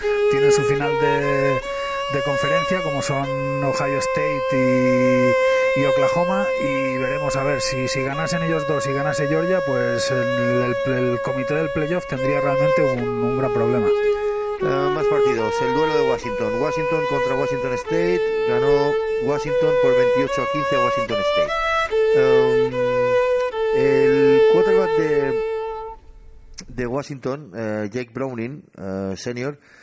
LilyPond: \new Staff \with { instrumentName = "violin" } { \time 4/4 \tempo 4 = 74 gis'4 ais'8 c''8 cis''2 | c''1~ | c''2 cis''2~ | cis''2. c''4 |
gis'2 fis'8 gis'8 ais'4 | b'2 a'2 | b'4 cis''4 d''8 e''8 a'4 | b'4 a'2. | }